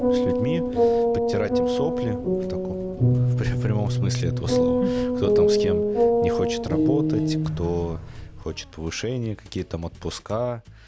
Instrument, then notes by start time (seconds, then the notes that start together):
tuba
0.00 B3
0.75 A#3
1.49 B3
2.24 F#3
3.00 B2
4.48 B3
5.22 G#3
5.94 A#3
6.69 D#3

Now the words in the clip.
с людьми, подтирать им сопли в таком в прямом смысле этого слова. Кто там с кем не хочет работать, кто хочет повышения, какие там отпуска,